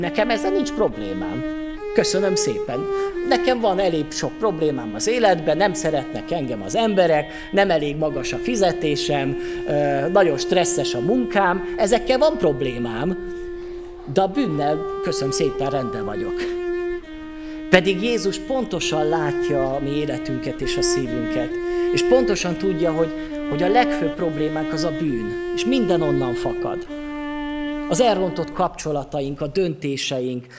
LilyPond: \new Staff \with { instrumentName = "viola" } { \time 4/4 \tempo 4 = 67 d'4 dis'4 gis'4 g'8 f'8 | dis'1~ | dis'4 f'2.~ | f'1 |
g'2 f'4 dis'4~ | dis'4 f'4 dis'4 f'8 dis'8 | f'4 dis'4 d'4 dis'4 | f'2 d'2 | }